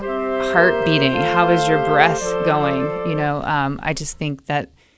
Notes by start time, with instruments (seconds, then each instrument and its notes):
0.00 bassoon C4, clarinet G4, oboe C5, flute E5
0.55 bassoon A#3
1.09 bassoon A3, clarinet F4, flute F5
1.68 clarinet G4
2.19 bassoon F3, clarinet A4, flute D5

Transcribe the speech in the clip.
heart beating? How is your breath going? You know um, i just think that